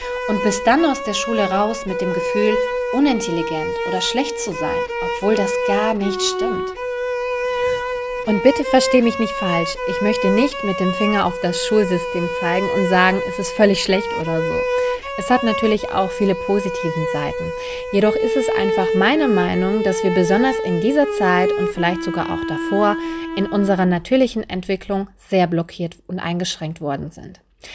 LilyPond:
\new Staff \with { instrumentName = "violin" } { \time 4/4 \tempo 4 = 80 b'4 cis''4. b'4. | ais'2 b'8 ais'8 b'4 | fis'4 b'2 ais'8 c''8 | cis''4 b'4 cis''4 b'4~ |
b'2~ b'8 ais'8 b'4 | cis''4 b'2. | a'4. gis'8 a'2 | gis'4 e'2. | }